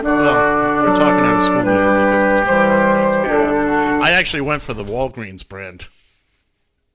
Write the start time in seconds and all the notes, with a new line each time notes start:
0.00 D3 D4 F#4 D5
0.84 F#3 A4
1.63 G3 G4 B4
2.45 E3 G3 C5
3.26 D3 D4 A4
3.66 F#4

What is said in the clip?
Well, we're talking out of school here because there's no context. Yeah. I actually went for the Walgreens brand.